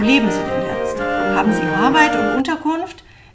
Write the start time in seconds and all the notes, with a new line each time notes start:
0.00 D#4 G4 A#4 D#5
0.23 D4
0.45 C4 C5
0.70 A#3
0.94 G#3 D4 F5
1.18 G3 A#4
1.43 F3 D#4 G5
1.66 D#3
1.91 A#3 D4 F5
2.14 G#4